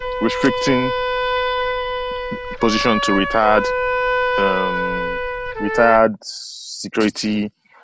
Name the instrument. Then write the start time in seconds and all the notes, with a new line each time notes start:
oboe
0.00 B4
2.59 C#5
3.42 B4
5.55 A4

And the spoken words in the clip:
restricting position to retired um, retired security